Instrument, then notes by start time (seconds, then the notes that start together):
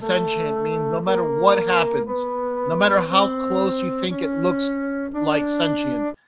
bassoon
0.00 A3
1.04 A#3
2.05 B3
3.07 C4
4.09 C#4
5.12 D4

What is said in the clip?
sentient means no matter what happens, no matter how close you think it looks like sentient,